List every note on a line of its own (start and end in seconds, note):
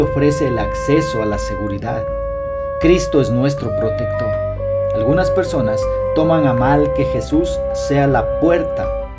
0.00 1.82 C5
1.84 3.64 C#5
3.64 4.55 D#5
4.57 5.45 C#5
5.45 7.26 C5
7.29 9.09 C#5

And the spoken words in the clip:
ofrece el acceso a la seguridad. Cristo es nuestro protector. Algunas personas toman a mal que Jesús sea la puerta,